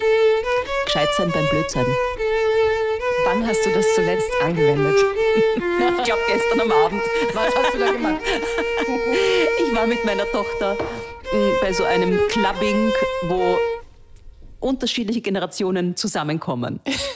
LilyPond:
\new Staff \with { instrumentName = "violin" } { \time 4/4 \tempo 4 = 139 a'4 b'8 cis''8 d''4 cis''4 | b'4 a'2 b'4 | a'2 b'8 a'8 g'4 | a'4 f'4 ais'4. a'8 |
ais'4 b'4 g'8 dis'8 ais'4~ | ais'1~ | ais'2 c''4 ais'4 | gis'8 ais'8 c''2 ais'4 | }